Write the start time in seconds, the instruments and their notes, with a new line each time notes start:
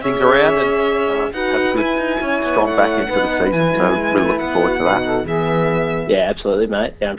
0.00 cello C#4, horn G#4, saxophone C#5, violin E5
1.32 cello D#4, horn F#4, saxophone B4, violin F#5
1.76 horn E4, cello E4, violin G#5
1.97 cello D#4
2.20 cello C#4, saxophone C#5
2.43 cello B3
2.64 cello A3, violin F#5
3.07 cello B3, horn D#4, saxophone B4
3.50 cello E3, horn E4, violin G#5
3.76 cello F#3
3.94 cello G#3
4.19 cello A3
4.38 cello B3, violin F#5
4.60 saxophone F#4
4.80 cello B2, horn D#4, saxophone B4
5.04 saxophone A4
5.24 cello E3, horn B3, saxophone G#4, violin E5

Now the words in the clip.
things around and um, have a good, strong back end to the season. So really looking forward to that. Yeah, absolutely, mate. Yeah, I'm